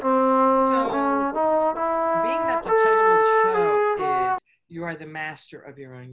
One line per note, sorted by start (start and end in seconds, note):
0.00 0.88 C4
0.92 1.34 C#4
1.34 1.75 D#4
1.75 2.64 E4
2.68 3.53 A4
3.53 3.97 G#4
3.98 4.38 F#4